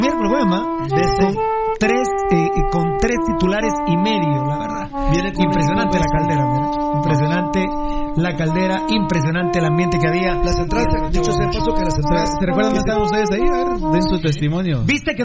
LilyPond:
\new Staff \with { instrumentName = "saxophone" } { \time 4/4 \tempo 4 = 135 e'2 g'4 a'4 | g'2. e'4 | d'2. cis'4 | d'1~ |
d'2. dis'4~ | dis'4 f'2. | dis'4 f'4 dis'4 d'4 | c'4 gis'4 f'4 dis'4 | }